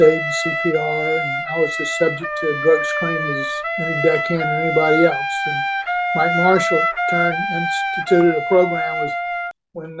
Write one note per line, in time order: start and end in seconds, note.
0.00 0.73 E5
0.73 1.46 F5
1.46 2.19 E5
2.22 3.63 D5
3.63 4.36 E5
4.39 5.11 F5
5.11 5.84 G5
5.85 6.56 F5
6.56 6.92 E5
6.96 7.31 F5
7.31 8.04 G5
8.06 9.51 F5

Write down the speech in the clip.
aid and CPR, and I was as subject to drug screen as any deckhand or anybody else. And Mike Marshall Turn instituted a program was when